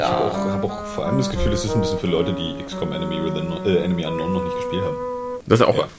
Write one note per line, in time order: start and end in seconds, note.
0.03 0.32 F3
0.32 0.66 G3
0.67 1.01 G#3
1.03 1.34 G3
1.34 1.65 F3
1.65 1.99 D#3
2.02 2.69 C#3
2.70 4.04 F#3
4.04 5.38 B3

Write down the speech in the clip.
Ich habe auch, hab auch vor allem das Gefühl, das ist ein bisschen für Leute, die XCOM Enemy, Within, äh, Enemy Unknown noch nicht gespielt haben. Das auch Ja.